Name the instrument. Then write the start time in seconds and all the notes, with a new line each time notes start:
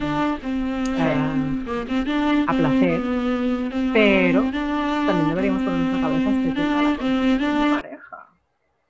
viola
0.00 D4
0.42 C4
1.66 A#3
1.87 C4
2.06 D4
2.48 C4
2.88 B3
3.70 C4
4.52 D4
5.36 C4
6.55 D4
7.00 C4
7.39 D4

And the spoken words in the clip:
a, a placer, pero también deberíamos ponernos a cabeza este tema de la conciliación de pareja